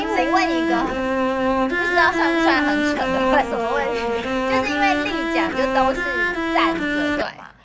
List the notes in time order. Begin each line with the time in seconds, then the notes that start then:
0.00 E4
0.89 C4
1.70 F4
2.12 E4
2.54 D4
2.99 C4
3.40 A#3
4.23 C4
4.66 D4
5.09 E4
5.52 C4
5.95 F4
6.34 E4
6.78 D4